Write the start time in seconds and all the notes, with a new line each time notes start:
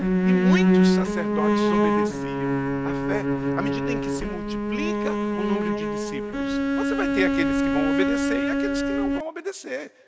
0.00 F#3
1.05 G#3
2.09 C#3
4.23 G#3
6.33 C#4